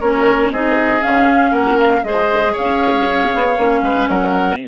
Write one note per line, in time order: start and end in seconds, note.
0.00 0.51 A#3
0.00 0.52 C#4
0.00 0.51 A#4
0.00 0.51 C#5
0.51 1.02 C4
0.51 1.00 D#4
0.51 1.51 G#4
0.51 1.02 D#5
1.00 2.02 C#4
1.00 1.51 C#4
1.00 1.53 F5
1.51 2.02 A#3
1.51 2.02 A#4
1.51 1.78 F#5
1.79 2.03 F5
2.03 2.54 G#3
2.03 3.56 G#4
2.03 2.52 C5
2.03 2.54 D#5
2.52 3.34 C#4
2.52 3.79 C#5
2.52 4.08 F5
3.34 3.57 B3
3.57 3.81 A#3
3.57 4.56 C#4
3.81 4.07 G#3
3.81 4.09 B4
4.08 4.56 F#3
4.08 4.56 A#4
4.08 4.56 F#5